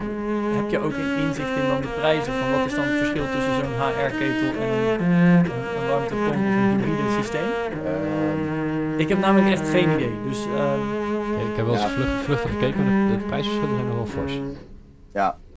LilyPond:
\new Staff \with { instrumentName = "cello" } { \time 4/4 \tempo 4 = 132 gis2 cis'4 c'4 | ais4 c'4 d'4 c'4 | ais4 dis'4 a4 f4 | ais4. gis8 g4 gis4 |
ais4 dis2. | g4 dis4 gis2~ | gis2 cis'4 ais8 gis8 | g4 gis2 cis4 | }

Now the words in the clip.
heb je ook een inzicht in dan de prijzen? Van wat is dan het verschil tussen zo'n HR-ketel en een, een, een, warmtepomp of een hybride systeem? Um... Ik heb namelijk echt geen idee. Dus, um... okay, ik heb wel eens ja. vluchtig gekeken, maar de, de prijsverschillen zijn nog wel fors. Ja,